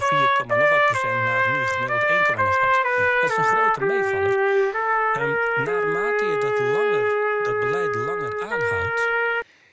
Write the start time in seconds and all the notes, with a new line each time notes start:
0.00 C#5
0.49 D5
0.94 C5
1.88 D5
2.37 C5
2.84 B4
3.29 A4
3.81 G4
4.73 A4
5.19 A#4
5.66 G#4
8.50 A#4